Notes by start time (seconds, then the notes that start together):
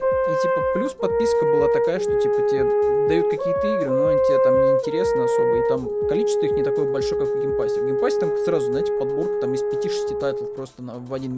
0.00 C5
0.99 A#4
1.94 G#4
3.37 C#5
3.87 C5
4.83 A#4
5.82 G#4